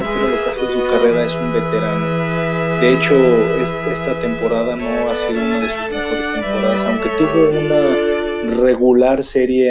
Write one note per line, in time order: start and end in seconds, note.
0.00 0.28 G#3
0.00 0.56 G#4
0.00 4.78 B4
0.00 0.55 E5
0.29 0.56 A#3
0.56 1.10 B3
0.56 1.10 F#4
0.56 1.11 D#5
1.10 4.78 E3
1.10 4.78 G#4
1.10 5.34 E5
4.78 5.06 A3
4.78 6.40 A4
4.78 5.06 C#5
5.06 5.33 B3
5.06 5.33 D5
5.33 5.61 C#4
5.33 5.88 E5
5.33 5.60 A5
5.60 5.89 A3
5.60 5.74 G#5
5.76 5.90 A5
5.89 6.44 D4
5.89 6.98 D5
5.89 6.42 F#5
6.40 6.96 G3
6.40 6.95 B4
6.40 7.51 E5
6.96 7.50 A3
6.96 7.23 A4
6.96 7.53 C#5
7.23 7.50 G4
7.50 8.59 D4
7.50 8.59 F4
7.50 8.64 A4
7.50 8.60 D5